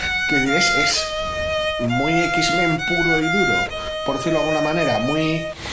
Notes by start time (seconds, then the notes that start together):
0.00 F#5
0.46 F5
0.94 D#5
1.89 F5
2.78 F#5
3.21 F5
3.70 D#5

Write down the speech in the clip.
Que diréis es muy X-Men puro y duro, por decirlo de alguna manera, muy,